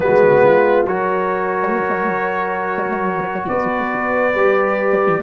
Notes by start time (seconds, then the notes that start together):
0.00 G#3 B3 F#4 B4
0.44 F4
0.85 F#3 F#4 A#4 C#5
3.47 B3 B4 D5
4.34 G3 G4